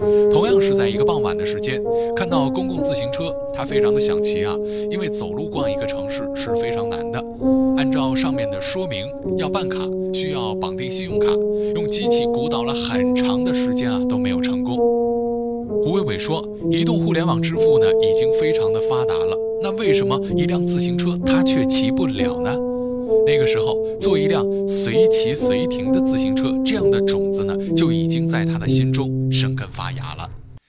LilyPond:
\new Staff \with { instrumentName = "tuba" } { \time 4/4 \tempo 4 = 65 gis8 g8 gis4 ais8 c'8 cis'4 | gis2 cis'4 ais4 | c'4 cis'4 fis2 | gis4 ais4 b2 |
ais4 gis4 e4 a4~ | a4. g8 f4 c'4 | b4 a4 g4 a8 b8 | c'4 g4 e4 c4 | }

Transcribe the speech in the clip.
同样是在一个傍晚的时间，看到公共自行车，他非常的想骑啊，因为走路逛一个城市是非常难的。按照上面的说明，要办卡需要绑定信用卡，用机器鼓捣了很长的时间啊，都没有成功。胡伟伟说：“移动互联网支付呢，已经非常的发达了。”那为什么一辆自行车他却骑不了呢？那个时候，做一辆随骑随停的自行车，这样的种子呢，就已经在他的心中生根发芽了。